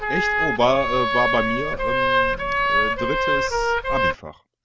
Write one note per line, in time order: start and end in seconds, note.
0.00 0.59 G#4
0.59 1.77 C#5
1.78 2.37 C5
2.38 2.96 C#5
2.96 3.51 C5
3.51 3.80 A#4
3.84 4.13 C5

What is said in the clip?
Echt? Oh, war, äh, war bei mir ähm, äh, drittes Abifach.